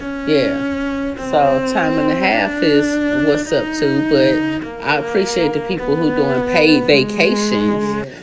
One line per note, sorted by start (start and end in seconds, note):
0.00 1.15 C#4
1.17 2.31 C4
2.31 3.45 D4
3.45 4.60 D#4
4.62 5.77 A#3
5.78 6.90 B3
6.90 8.04 G#3